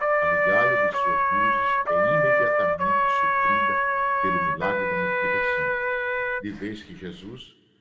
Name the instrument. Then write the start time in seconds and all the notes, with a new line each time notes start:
trumpet
0.00 D5
0.93 C#5
1.86 D5
2.79 C#5
4.60 B4